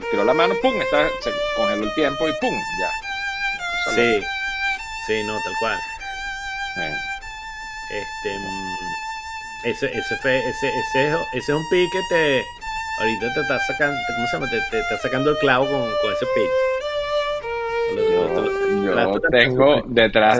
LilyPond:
\new Staff \with { instrumentName = "violin" } { \time 4/4 \tempo 4 = 100 ais'4 c''4 d''4 dis''4 | a''4 g''4 f''4 g''4 | a''2 g''2 | a''1~ |
a''8 g''8 a''2 ais''4~ | ais''4 a''4 g''4 f''4 | g''8 f''8 dis''4 d''4 c''4 | d''4 ais'4 a'8 g'4. | }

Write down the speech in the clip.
tiró la mano, pum, está, se congeló el tiempo y pum, ya. sí, sí, no, tal cual. Este, mm, ese, ese, fue, ese, ese, ese, es un pick que te, ahorita te está sacando, ¿cómo se llama? Te, te está sacando el clavo con, con ese yo, tengo detrás